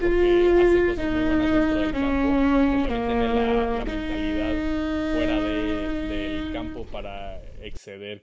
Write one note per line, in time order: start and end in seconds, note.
0.00 0.97 F4
0.97 1.93 D#4
1.93 2.88 C#4
2.88 3.85 A#3
3.87 6.77 D#4